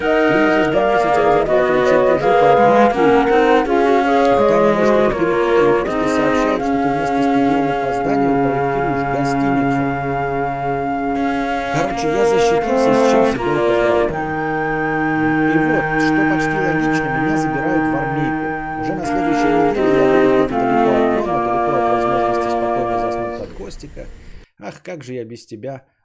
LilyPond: <<
  \new Staff \with { instrumentName = "flute" } { \time 4/4 \tempo 4 = 82 fis''4 f''4 dis''4 f''4 | fis''4 f''4 dis''4 cis''4 | dis''4 f''2.~ | f''1~ |
f''2~ f''16 ais''16 d''8. g''8.~ | g''1~ | g''2 f''4 dis''4 | f''8 dis''8 d''2. | }
  \new Staff \with { instrumentName = "horn" } { \time 4/4 dis''4 d''4 dis''8 cis''8 b'4 | ais'4 gis'8 cis''4 c''8 ais'4 | gis'1~ | gis'1~ |
gis'16 ais'4 c''4 ais'4.~ ais'16~ | ais'1~ | ais'2~ ais'8 gis'8 g'4 | f'1 | }
  \new Staff \with { instrumentName = "clarinet" } { \time 4/4 ais'4. gis'8 fis'4 gis'4 | cis'8 dis'8 f'16 fis'16 gis'4 fis'8 f'4 | dis'4 cis'2.~ | cis'1~ |
cis'4~ cis'16 c'4 f'4 dis'8.~ | dis'1~ | dis'2 d'4 dis'4 | c'4 ais2. | }
  \new Staff \with { instrumentName = "cello" } { \time 4/4 dis'4 ais4 b4 ais8 gis8 | ais8 c'8 cis'4 gis4 ais4 | c'4 cis'2 cis4~ | cis2.~ cis16 cis'8.~ |
cis'16 ais4 a4 ais4 dis8.~ | dis1~ | dis2 ais4 c'4 | a4 ais2. | }
>>